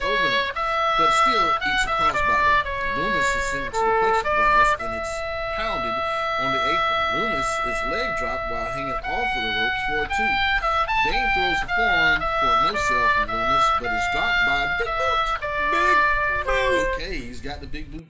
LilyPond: \new Staff \with { instrumentName = "oboe" } { \time 4/4 \tempo 4 = 113 cis''4 e''2 fis''8 e''8 | d''4 cis''2 a'4 | d''4 e''2.~ | e''1~ |
e''4 fis''2 g''4 | e''8 a''8 g''4 f''4 e''4 | d''4 e''4 f''2 | e''4 d''2 c''4 | }